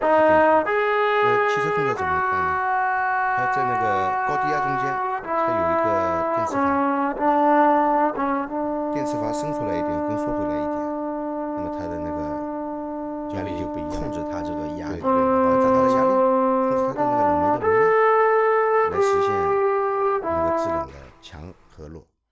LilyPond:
\new Staff \with { instrumentName = "trombone" } { \time 4/4 \tempo 4 = 92 dis'4 gis'2 fis'4~ | fis'1 | e'2 cis'4 d'4~ | d'8 cis'8 d'2.~ |
d'1~ | d'2. c'4~ | c'2 d'4 a'4~ | a'4 g'2 e'4 | }